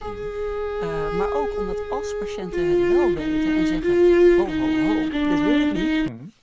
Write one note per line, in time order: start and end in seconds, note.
0.01 2.52 G#4
2.52 3.16 F4
3.18 3.82 D#4
3.82 4.46 F4
4.47 5.10 D#4
5.12 5.75 D4
5.75 6.07 D#4